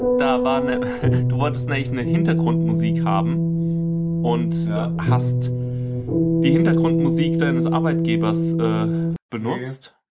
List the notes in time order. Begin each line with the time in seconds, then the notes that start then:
0.00 B3
1.03 B2
2.02 E3
5.06 B2
6.10 E3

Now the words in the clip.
da war ne, du wolltest nämlich eine Hintergrundmusik haben und Ja. äh, hast die Hintergrundmusik deines Arbeitgebers äh, benutzt.